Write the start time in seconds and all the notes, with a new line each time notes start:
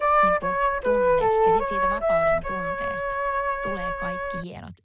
0.00 D5
0.41 C#5
0.83 B4
1.20 A4
1.59 C#5
2.00 E5
2.43 C#5